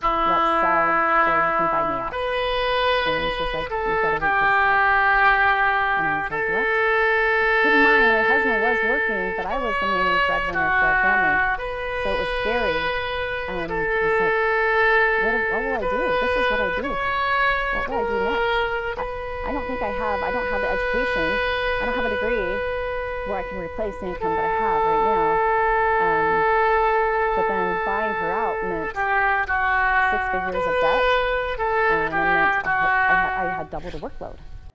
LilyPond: \new Staff \with { instrumentName = "oboe" } { \time 4/4 \tempo 4 = 57 e'2 b'4. a'8 | g'2 a'2~ | a'4 cis''4 fis'4 b'4~ | b'4 a'2 b'4 |
cis''4 ais'4 b'2~ | b'2. a'4~ | a'2.~ a'8 g'8 | fis'4 b'4 a'8 g'8 fis'4 | }